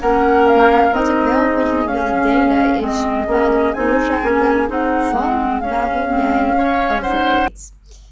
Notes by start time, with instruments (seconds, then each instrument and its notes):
0.00 bassoon A#3, clarinet C#4, oboe A#4, flute F#5
0.47 flute F5
0.91 bassoon C4, clarinet D#4, flute D#5
1.42 oboe G#4
1.85 bassoon C#4, clarinet C#4, flute F5
2.79 bassoon G#3, clarinet C4, flute D#5
3.27 bassoon A#3, clarinet C#4
3.73 bassoon C4, clarinet D#4, flute G#5
4.22 bassoon A#3, clarinet C#4
4.68 bassoon C4, clarinet D#4, flute F#5
5.12 bassoon G#3, clarinet C4
5.60 bassoon C#4, clarinet C#4, flute F5
6.08 clarinet C4
6.56 clarinet C#4, oboe C#5
7.01 clarinet D#4, oboe C5, flute F#5